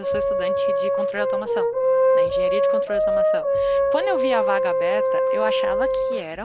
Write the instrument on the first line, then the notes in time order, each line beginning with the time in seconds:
horn
0.00 C#5
1.16 C5
1.45 A#4
1.72 C5
2.29 C#5
2.87 D#5
3.42 C#5
3.99 C5